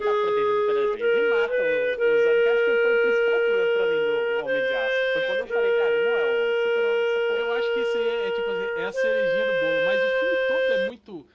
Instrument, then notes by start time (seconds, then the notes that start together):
clarinet
0.00 G#4
0.99 A#4
1.49 B4
1.98 A#4
4.44 C5
5.49 A#4
8.93 C5